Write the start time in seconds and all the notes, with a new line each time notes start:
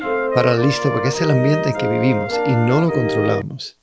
0.00 A3 C4 C5 F5
0.30 D#5
0.57 A#3 F4 A#4 D5
1.13 G3 D#4 D#5
1.73 G#3 C5 F5
2.27 A#3 D4 A#4
2.56 F4
2.85 D#3 A#3 G4 D#5